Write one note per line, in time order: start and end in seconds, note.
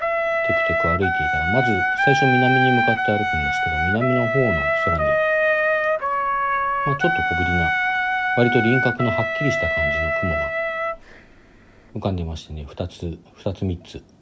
0.00 1.00 E5
1.01 1.98 F#5
1.98 2.97 G5
2.97 3.97 F#5
4.00 4.98 E5
4.98 5.98 D#5
6.00 6.99 C#5
6.99 8.98 F#5
8.98 10.98 E5